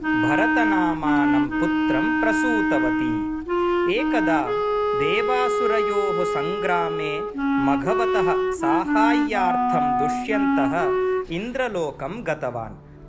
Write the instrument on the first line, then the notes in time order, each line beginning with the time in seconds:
clarinet
0.00 D#4
1.02 D4
1.47 D#4
3.45 F4
3.94 D#4
4.43 G#4
7.34 C#4
7.83 F#4
8.58 E4
8.83 D4
9.29 B3
10.27 C#4
10.75 F#4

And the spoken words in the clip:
भरतनामानं पुत्रं प्रसूतवती। एकदा देवासुरयोः सङ्ग्रामे मघवतः साहाय्यार्थं दुष्यन्तः इन्द्रलोकं गतवान्।